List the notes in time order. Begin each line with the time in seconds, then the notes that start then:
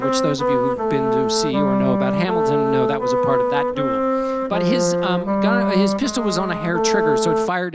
0.00 C4
0.38 B3
0.77 A3
1.52 G3
2.26 A3
2.98 B3
3.75 C4
4.51 F3
5.25 G3
6.01 G#3
6.72 A3